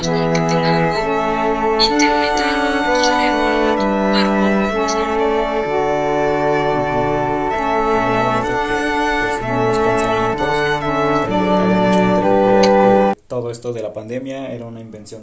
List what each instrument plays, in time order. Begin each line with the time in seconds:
0.00 cello E3, saxophone B3, violin E5
0.06 flute G#4
0.95 cello A3, saxophone C#4, flute A4
1.88 cello D4, saxophone D4, violin F#5
2.38 cello C#4
2.85 cello B3, flute B4
3.31 cello A3
3.76 cello G3, violin E5
4.69 cello A3, saxophone C#4, flute A4
5.19 violin D5
5.65 cello D3, saxophone F#4
7.50 cello A3, saxophone C#4, violin E5
8.43 cello D4, saxophone D4, violin F#5
9.40 cello A3, saxophone C#4, violin E5
10.33 cello D3, saxophone D4, violin F#5
10.80 saxophone C#4, violin E5
11.26 cello F#3, saxophone D4, violin D5
12.21 cello G3, flute G4, violin B4